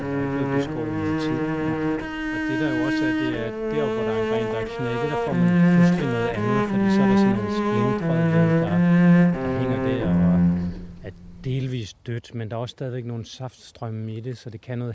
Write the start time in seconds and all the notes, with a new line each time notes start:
0.00 C#3
0.66 D#3
1.99 D#4
3.34 A3
4.67 A#3
5.31 F3
6.01 A#3
6.35 G#3
6.68 G3
7.35 G#3
8.00 E3
8.69 F3
9.33 C3
10.03 F2